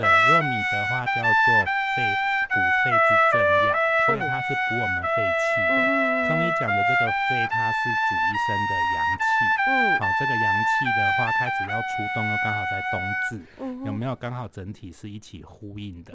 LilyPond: \new Staff \with { instrumentName = "trumpet" } { \time 4/4 \tempo 4 = 144 e''4 fis''4. g''8 a''4 | g''2 fis''4 e''4 | d''4 e''4 fis''2 | e''1 |
f''4 g''4 a''2 | ais''2 a''4 g''4 | a''2 g''4 a''8 g''8 | fis''1 | }